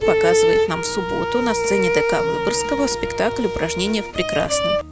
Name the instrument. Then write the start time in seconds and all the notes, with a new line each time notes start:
violin
0.01 A4
0.68 A#4
4.13 D#5
4.48 D5